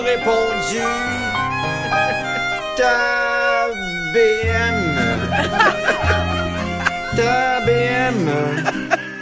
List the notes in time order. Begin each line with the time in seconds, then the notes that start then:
0.00 F5
0.76 F#5
1.49 G#5
2.23 F5
2.60 D#5
2.98 C#5
3.71 F#5
4.47 F5
5.16 D#5
6.65 F5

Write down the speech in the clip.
répondu Ta BM. Ta BM.